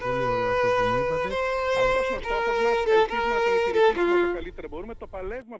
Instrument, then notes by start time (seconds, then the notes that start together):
violin
0.00 B4
1.30 C5
2.23 A#4
2.86 A4
3.08 A#4
3.73 A4
3.96 F4